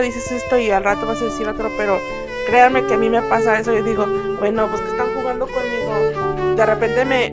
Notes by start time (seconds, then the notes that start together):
0.01 C5
0.90 D5
1.59 C5
2.27 B4
2.69 G4
3.17 A4
3.64 G4
4.55 A4
5.48 B4
5.90 A4
6.14 G4
6.37 F#4
6.57 G#4
6.82 A#4
7.04 B4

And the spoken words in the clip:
dices esto y al rato vas a decir otro, pero créanme que a mí me pasa eso. Yo digo, bueno, pues que están jugando conmigo. De repente me,